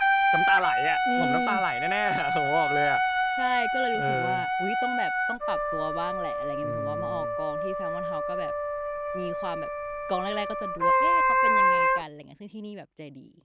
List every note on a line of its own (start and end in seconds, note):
0.00 0.60 G5
0.62 5.39 F#5
5.39 10.79 D5
10.80 12.00 C5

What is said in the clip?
น้ำตาไหลอะอืมผมน้ำตาไหลแน่ๆผมบอกเลยอะใช่ก็เลยรู้สึกเออว่า อุ้ยต้องแบบต้องปรับตัวบ้างแหละอะไรเงี้ยหมายถึงว่าอืมมาออกกองที่แซมมอนเฮาก็แบบมีความแบบกองแรกๆก็จะดูว่าเอ๊ะเขาเป็นยังไงกันอะไรเงี้ยซึ่งที่นี่แบบใจดี